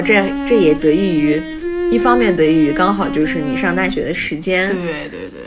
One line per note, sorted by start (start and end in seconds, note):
0.00 0.79 C#4
0.79 1.59 D#4
1.60 2.38 F4
2.38 2.98 D#4
2.99 3.19 C#4
3.22 4.02 C4